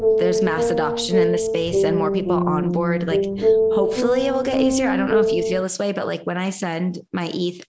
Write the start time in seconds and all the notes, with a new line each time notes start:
0.00 A3
0.56 A#3
1.10 A3
1.71 G3
2.25 F3
3.09 G3
3.41 A3
3.95 B3
4.52 C4
5.08 A3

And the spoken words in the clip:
there's mass adoption in the space and more people on board, like hopefully it will get easier. I don't know if you feel this way, but like when I send my ETH